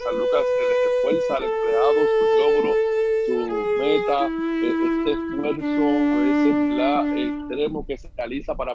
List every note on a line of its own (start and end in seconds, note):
0.00 1.39 B4
1.39 3.48 A4
3.48 4.18 G#4
4.19 5.58 E4
5.58 7.68 D4